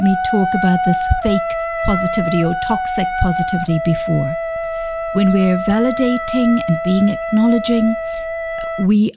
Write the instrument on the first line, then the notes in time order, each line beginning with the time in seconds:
flute
0.00 F#5
1.21 E5
2.43 F#5
3.67 E5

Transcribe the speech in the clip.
me talk about this fake positivity or toxic positivity before. When we're validating and being acknowledging, we